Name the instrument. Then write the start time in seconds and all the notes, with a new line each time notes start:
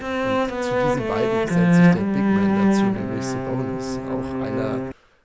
cello
0.00 C4
0.49 B3
0.97 A3
1.49 F3
1.96 G3
2.95 C3